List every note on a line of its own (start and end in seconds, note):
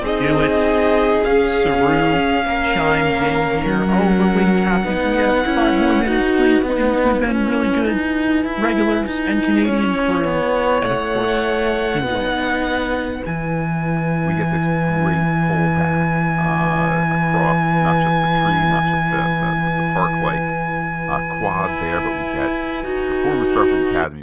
0.00 1.20 C4
0.00 1.24 D#4
0.00 2.43 G#4
0.00 1.24 D#5
1.24 2.45 C#4
1.24 4.84 C#4
1.24 3.64 F5
2.45 3.64 A#3
2.45 4.84 A#4
3.64 4.84 F#3
3.64 7.25 F#5
4.84 5.44 B3
4.84 5.44 D#4
4.84 9.63 B4
5.44 6.05 C#4
5.44 6.04 E4
6.05 6.62 D#4
6.05 6.65 F#4
6.62 7.22 B3
6.62 7.27 D#4
7.25 7.85 C#4
7.25 12.05 E4
7.25 10.83 G#5
7.85 8.44 D#4
8.44 9.04 E4
9.06 9.66 D#4
9.63 10.24 C#4
9.63 12.02 C#5
10.24 10.82 B3
10.82 12.02 A3
10.82 13.23 F#5
12.02 13.22 B3
12.02 13.25 D#4
12.02 24.02 B4
13.25 21.64 E3
13.25 22.84 E4
13.25 24.04 G#5
21.64 22.84 E4
22.84 24.04 D#4
22.84 24.04 F#4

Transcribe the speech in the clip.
you do it? Saru chimes in here. Oh, but wait, Captain, can we have five more minutes, please, please? We've been really good regulars and Canadian crew. And of course, he will allow it. We get this great pullback uh, across not just the tree, not just the the, the park like uh, quad there, but we get the former Starfleet Academy.